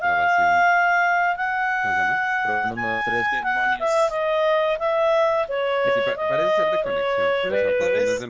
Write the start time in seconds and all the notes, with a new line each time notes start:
0.00 F5
1.36 F#5
2.76 G#5
3.43 F#5
3.79 E5
4.09 D#5
4.79 E5
5.48 C#5
6.16 D#5
6.83 C#5
7.51 B4